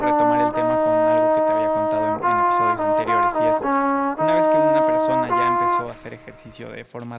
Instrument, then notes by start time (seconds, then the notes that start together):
trombone
0.00 D4
0.53 D#4
2.22 F4
2.77 D#4
3.06 F4
3.33 D#4
3.63 C#4
4.17 D#4
5.29 F4